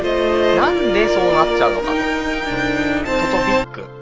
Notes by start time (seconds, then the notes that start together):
0.00 A3 F4 C5 D#5
0.60 A#3 A#4 D5
1.83 D#4 G5
2.44 D4
3.04 C4 C5 A5